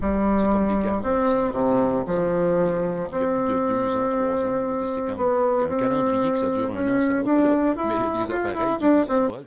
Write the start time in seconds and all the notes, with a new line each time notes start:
0.01 G3
1.03 C4
1.52 C3
2.06 F3
3.11 C4
5.16 B3
5.68 C4
6.73 C#4
7.24 D4
7.76 E4
8.28 F4
8.53 E4
8.80 D4
9.08 C4